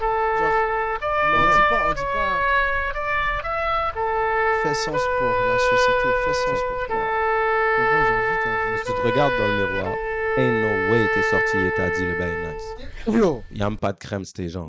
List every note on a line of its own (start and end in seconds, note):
0.00 0.98 A4
1.01 1.95 D5
1.95 2.93 C#5
2.93 3.42 D5
3.43 3.92 E5
3.95 4.92 A4
4.92 6.89 B4
6.89 8.85 A4
8.85 9.84 B4
9.84 12.79 A4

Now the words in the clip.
Genre, mais Et on dit même, pas, on dit pas, fais sens pour la société, fais sens sens pour pour toi. toi. Tu comprends? Genre, vis ta vie, que tu te regardes dans le miroir ain't no way t'es sorti et t'as dit le bail est nice. Yo. Il y a même pas de crème, c'était gens.